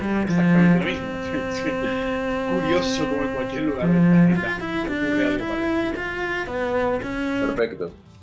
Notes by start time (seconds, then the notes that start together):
0.00 G3
0.28 F3
0.83 C4
3.81 F3
4.35 F4
4.60 E4
4.87 D4
5.39 E4
5.96 F4
6.46 B3
7.02 C#4